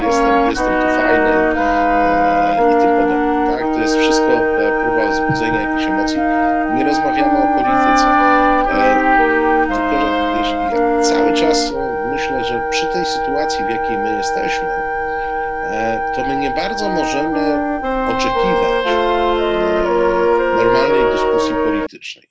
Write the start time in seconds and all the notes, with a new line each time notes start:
0.00 A#3 C#4 C#5 F5
0.54 B3 D#4 F#4 D#5
1.06 A#3
1.53 G#3 B4 F5
2.55 A#3 D4 A#4
3.05 F#5
3.57 D#3 D#4 G5
5.62 D#4
6.14 F5
6.63 G5
7.16 D4
7.62 C4 D4 D5
8.16 B3
8.64 C4 D#4 G4
9.16 A#3
9.67 G#3 C5 F5
10.70 A#3 D4 A#4
11.72 D#3 D#4 G5
16.80 D#4
17.31 D4
17.81 C4 C5
18.33 A#3
18.83 A3 F4 F5
19.36 D#5
19.83 A#3 A#4 C#5
20.38 C5
20.86 D#3 F#4 C#5
21.36 D#4